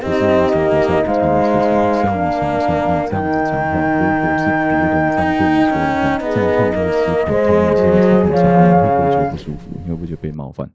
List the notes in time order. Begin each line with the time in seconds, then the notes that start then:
0.00 C4 D#4 G4 D#5
0.52 A#3
1.06 G#3 C5 F5
2.07 A#3 D4 A#4
3.10 D#3 D#4 G5
5.17 D#4
5.70 C#4
6.20 B3 G#4 D#5
6.75 A#3 A#4
7.26 G#3 G#4 C5
7.77 F#3
8.29 F3 C#5 F5
8.82 C#3